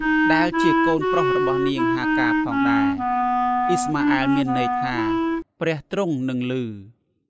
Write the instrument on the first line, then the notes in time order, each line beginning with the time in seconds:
clarinet
0.00 D#4
0.50 E4
0.97 F#4
1.75 E4
1.98 D#4
2.47 C#4
2.96 B3
3.95 D4
4.18 C#4
4.43 B3
4.92 E4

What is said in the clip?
ដែលជាកូនប្រុសរបស់នាងហាកាផងដែរអ៊ីស្ម៉ាអែលមានន័យថាព្រះទ្រង់នឹងលឺ